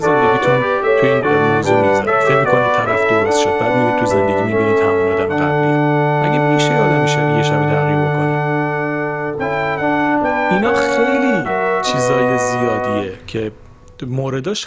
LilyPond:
<<
  \new Staff \with { instrumentName = "trumpet" } { \time 4/4 \tempo 4 = 147 d''2 e''4 d''4 | g''8 fis''8 e''4 d''4 e''4 | fis''2 e''2~ | e''4 fis''2.~ |
fis''1~ | fis''2. g''4 | fis''4 g''4 fis''2 | e''4 dis''2. | }
  \new Staff \with { instrumentName = "horn" } { \time 4/4 a'4 b'4 cis''4 a'4 | b'4 cis''4 b'4 a'4~ | a'4 b'2 a'4~ | a'1~ |
a'1~ | a'1~ | a'4 b'4 cis''2 | ais'4 b'2. | }
  \new Staff \with { instrumentName = "trombone" } { \time 4/4 fis'4. g'4. fis'4 | d'4 a'8 g'8 fis'4 e'4 | d'2. cis'4~ | cis'4 d'2.~ |
d'1~ | d'2. e'4 | d'2 cis'2 | fis'1 | }
  \new Staff \with { instrumentName = "tuba" } { \time 4/4 d'8 cis'8 b4 a4 d4 | g4 a4 b4 cis'4 | d'4 b4 g4 a4~ | a4 d2.~ |
d1~ | d2. cis'4 | d'4 b4 ais2 | fis4 b2. | }
>>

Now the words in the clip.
زندگیتون تو این موضوع میگذره. فهم می‌کنید طرف درست شد. بعد میرید تو زندگی می‌بینید همون آدم قبلیه. مگه میشه آدمی یه شب تغییر بکنه؟ اینا خیلی چیزای زیادیه که مورداش